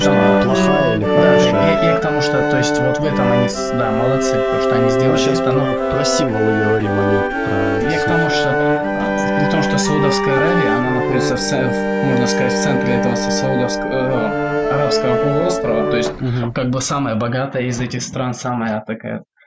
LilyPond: <<
  \new Staff \with { instrumentName = "clarinet" } { \time 4/4 \tempo 4 = 119 b'4 cis''4 d''4 e''4 | fis''2 d''4 e''4~ | e''2. d''8 e''8~ | e''8 fis''4 g''2 fis''8~ |
fis''4. g''2 ais''8~ | ais''8 a''4. g''2~ | g''1 | f''4 e''2 d''4 | }
  \new Staff \with { instrumentName = "viola" } { \time 4/4 g'2 a'4 b'8 a'8~ | a'2 b'4 g'4~ | g'1~ | g'8 a'4 g'4 a'4.~ |
a'4. b'2 d''8~ | d''4. c''4 ais'4.~ | ais'1 | a'1 | }
  \new Staff \with { instrumentName = "horn" } { \time 4/4 d'4 e'4 d'4. cis'8 | d'2. c'4~ | c'1~ | c'4. d'4 e'4 d'8~ |
d'2.~ d'8 g'8~ | g'4. fis'4 d'4.~ | d'1~ | d'2 cis'4 fis'4 | }
  \new Staff \with { instrumentName = "cello" } { \time 4/4 g4 fis8 e8 fis4 g8 a8 | d2 g4 c'4~ | c'2.~ c'8 b8~ | b8 a4 b4 cis'4 d'8~ |
d'8 d4 g2~ g8~ | g8 d'4 d4 g4.~ | g1 | d4 a2 d4 | }
>>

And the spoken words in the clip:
Что она плохая или хорошая. Да, да я, я к тому, что, то есть, вот в этом они, да, молодцы, потому что они сделали мы сейчас это. Про, но... про символы говорим, а не про. Я суть. к тому, что при том, что Саудовская Аравия, она находится в, можно сказать, в центре этого Саудовского, э, арабского полуострова, то есть угу. как бы самая богатая из этих стран, самая такая